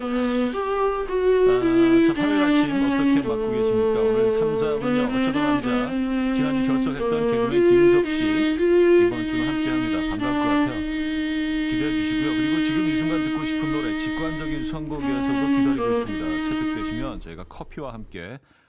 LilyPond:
\new Staff \with { instrumentName = "viola" } { \time 4/4 \tempo 4 = 112 b4 g'4 fis'4 e'4 | d'4 cis'4 a2~ | a4 b8 c'8 d'8 b8 c'4~ | c'4 ais4 f'4 dis'4 |
f'4 dis'2 d'4 | dis'1~ | dis'1 | cis'4. ais8 dis'2 | }